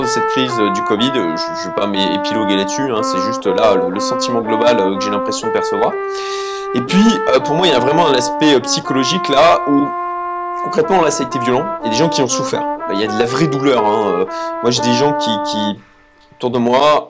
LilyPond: \new Staff \with { instrumentName = "trombone" } { \time 4/4 \tempo 4 = 122 a'4 f'4 e'2 | d'2 c'4 b4 | c'4 d'4 c'4 a'4 | g'2 a'4 d'4~ |
d'4. cis'8 f'2~ | f'2 e'4 f'8 e'8 | d'4 c'8 d'8 e'8 fis'8 g'4 | gis'4 e'4 d'2 | }